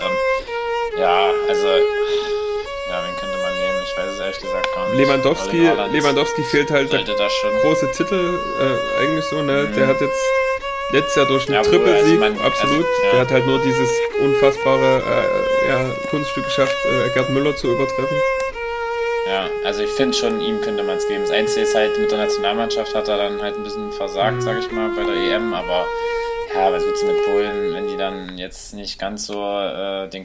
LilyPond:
\new Staff \with { instrumentName = "violin" } { \time 4/4 \tempo 4 = 68 c''8 ais'8 gis'2 cis''4~ | cis''4 c''4 ais'2 | c''4 cis''2 c''4 | cis''4 gis'4 cis''8 b'8 ais'4 |
gis'8 ais'8 c''4 cis''2 | c''4 ais'4 gis'2~ | gis'2.~ gis'8 fis'8 | f'4 ais'4 gis'2 | }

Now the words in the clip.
Ähm, ja, also, ja, wen könnte man nehmen? Ich weiß es ehrlich gesagt gar nicht. Lewandowski, Lewandowski fehlt halt der große Titel, äh, eigentlich so, ne? Mhm. Der hat jetzt letztes Jahr durch einen ja, Trippelsieg, also absolut. Also, ja. Der hat halt nur dieses unfassbare äh, ja, Kunststück geschafft, äh, Gerd Müller zu übertreffen. Ja, also ich finde schon, ihm könnte man es geben. Das Einzige ist halt, mit der Nationalmannschaft hat er dann halt ein bisschen versagt, mhm. sage ich mal, bei der EM, aber ja, was willst du mit Polen, wenn die dann jetzt nicht ganz so äh, den